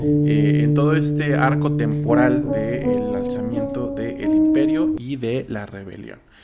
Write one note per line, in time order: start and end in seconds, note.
0.00 2.08 D3
2.08 2.43 D4
2.46 2.82 C#4
2.83 3.52 B3
3.52 4.22 C#4
4.22 4.93 D#4